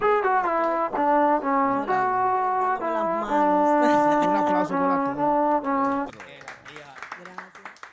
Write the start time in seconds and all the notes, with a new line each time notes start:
0.01 G#4
0.23 F#4
0.44 E4
0.96 D4
1.41 C#4
1.87 F#4
2.80 E4
3.29 D4
4.69 C#4
5.16 D4
5.62 C#4